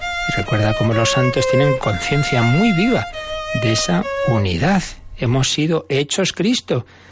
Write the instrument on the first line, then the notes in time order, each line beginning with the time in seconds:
violin
0.00 F5
0.46 D#5
0.92 C#5
1.34 C5
1.82 F5
3.12 D#5
4.02 C#5